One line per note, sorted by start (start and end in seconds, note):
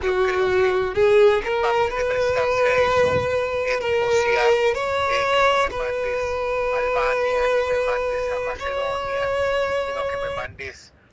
0.02 0.94 F#4
0.94 1.42 G#4
1.44 1.90 A#4
1.90 3.80 B4
3.80 4.74 A#4
4.74 5.69 C#5
5.71 8.56 B4
8.59 10.46 C#5